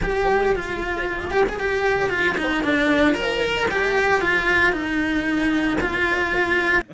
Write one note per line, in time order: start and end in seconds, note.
0.03 0.55 G4
0.55 1.30 F4
1.30 1.44 G4
1.48 1.59 G#4
1.59 2.09 G4
2.09 2.35 F4
2.37 2.63 D#4
2.63 3.14 D4
3.14 3.67 A#4
3.71 4.21 G4
4.21 4.72 F4
4.72 5.77 D#4
5.80 6.82 F4